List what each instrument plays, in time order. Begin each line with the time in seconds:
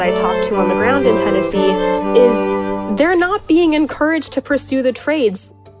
0.00 bassoon F#3, saxophone A3, violin A4 D5
0.26 violin C5
0.51 bassoon G3, saxophone D4, violin G4 B4
1.01 bassoon F#3, saxophone E4, violin C5
1.24 bassoon E3
1.52 bassoon F#3, saxophone D4, violin A4 D5
1.76 violin C5
2.00 bassoon G3, violin G4 B4